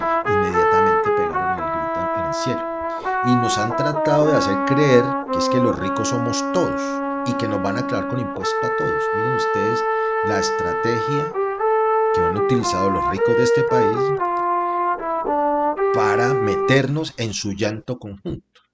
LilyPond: \new Staff \with { instrumentName = "trombone" } { \time 4/4 \tempo 4 = 114 e'8 gis'8 a'4 gis'8 fis'8 e'4~ | e'4.~ e'16 fis'4~ fis'16 e'8 dis'8 | cis'2 c'4 cis'4~ | cis'1 |
a'1~ | a'4. g'8 a'4. g'8 | f'4 ais'4 a'8 g'8 f'4~ | f'8 e'8 d'4 g'2 | }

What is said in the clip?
inmediatamente pegaron el grito en el cielo. Y nos han tratado de hacer creer que es que los ricos somos todos y que nos van a aclarar con impuesto a todos. Miren ustedes la estrategia que han utilizado los ricos de este país para meternos en su llanto conjunto.